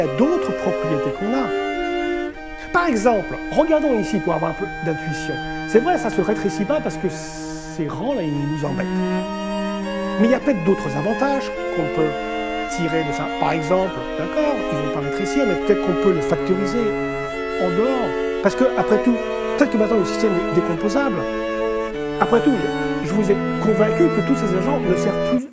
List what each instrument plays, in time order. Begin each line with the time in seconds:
0.00 cello C4, viola G4, violin C5 D#5
0.58 viola G#4
1.12 cello D4, viola G4, violin A#4 F5
1.73 viola F4
2.33 cello D#4, viola D#4, violin G5
4.63 cello D#3
8.09 violin A#5
8.40 cello D#4
8.66 cello F#3
8.96 violin D#5
9.23 cello G3
9.84 violin C#5
10.39 cello G#3, violin C5 G#5
11.53 cello A3, viola F4, violin F5
12.13 viola D#4
12.67 cello A#3, viola C#4, violin A#4
13.82 cello C4, viola D#4, violin D#5
14.42 violin G#4
14.99 viola C#4, cello C#4, violin F5
15.61 violin D#5
16.14 cello C#3, violin E5
17.30 cello C#4, viola F#4, violin A4
18.46 cello B3, violin B4 D#5
19.04 cello A3
19.62 cello G#3, viola E4, violin E5
20.77 cello A3, violin A4 C#5
21.92 cello D3, viola D4, violin F#5
22.50 viola C#4
23.07 cello E3, viola B3, violin E5
23.65 viola A3
24.23 viola B3, violin G#4
24.83 violin D5